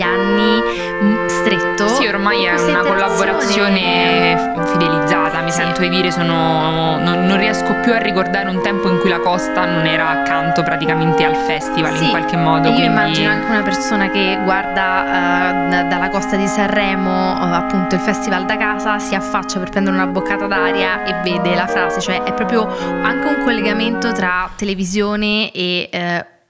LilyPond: <<
  \new Staff \with { instrumentName = "flute" } { \time 4/4 \tempo 4 = 79 d''4 c''2 d''4 | e''4 f''4 d''4 e''4~ | e''4 f''2~ f''16 cis''8.~ | cis''16 dis''4 f''4 g''4 gis''8.~ |
gis''16 f''4 gis''4. fis''8 f''8.~ | f''4~ f''16 dis''2~ dis''8.~ | dis''2 gis'4 dis''4~ | dis''8 cis''8 b'2 ais'4 | }
  \new Staff \with { instrumentName = "oboe" } { \time 4/4 ais'4 a'2 ais'4~ | ais'4 a'4 g'2~ | g'4 a'2~ a'16 ais'8.~ | ais'16 gis'2 ais'4 gis'8.~ |
gis'1~ | gis'1~ | gis'2. g'8 gis'8 | ais'8 g'8 dis'4 gis'4. fis'8 | }
  \new Staff \with { instrumentName = "clarinet" } { \time 4/4 f'1 | g'4 c'4 d'4 c'4~ | c'2.~ c'16 f'8.~ | f'16 dis'4 cis'2 dis'8.~ |
dis'16 cis'4 dis'8 cis'8 dis'4 cis'8.~ | cis'4~ cis'16 c'2~ c'8.~ | c'2 cis'8 dis'8 cis'8 b8 | ais4 b4 cis'2 | }
  \new Staff \with { instrumentName = "bassoon" } { \time 4/4 ais4 f2 ais4 | a8 g8 a4 b4 c'4 | c4 f2~ f16 ais8.~ | ais16 c'4 cis'4 ais4 c'8.~ |
c'16 cis'4 c'2 cis'8.~ | cis'16 cis4 gis2~ gis8.~ | gis2 cis'8 b8 ais8 gis8 | g8 dis8 gis8 fis8 f8 cis8 fis4 | }
>>